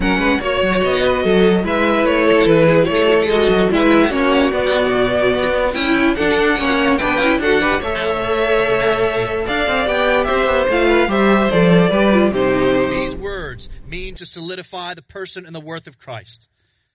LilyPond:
<<
  \new Staff \with { instrumentName = "violin" } { \time 4/4 \tempo 4 = 146 fis''4 cis''4 dis''2 | e''4 cis''4 b'4 cis''4 | dis''4 e''4 cis''4 d''4~ | d''2 g''4 fis''4~ |
fis''4 g''4 fis''4 e''4~ | e''2. f''4 | g''4 e''4 f''4 e''4 | d''2 c''2 | }
  \new Staff \with { instrumentName = "violin" } { \time 4/4 ais'8 b'8 cis''4. b'8 a'4 | b'4. a'4 gis'8 a'4~ | a'4 b'4 fis'2~ | fis'2 e'4 a'4 |
cis''4 b'4 a'8 b'8 cis''4~ | cis''2. d''4~ | d''4 c''4. b'8 c''4~ | c''4 b'4 g'2 | }
  \new Staff \with { instrumentName = "viola" } { \time 4/4 cis'4 fis'2. | e'1 | fis'4 e'4 cis'4 b4~ | b2 e'4 d'4 |
cis'4 d'8 e'8 fis'8 g'8 a'4~ | a'1 | g'2 f'4 g'4 | a'4 g'8 f'8 dis'2 | }
  \new Staff \with { instrumentName = "cello" } { \time 4/4 fis8 gis8 ais8 fis8 b4 fis4 | gis4 a4 e4 a4 | gis8 fis8 gis4 ais4 b4 | b,4 b4 cis'4 d'4 |
ais4 b8 cis'8 d'4 a4~ | a2. d'8 c'8 | b4 c'8 b8 a4 g4 | f4 g4 c2 | }
>>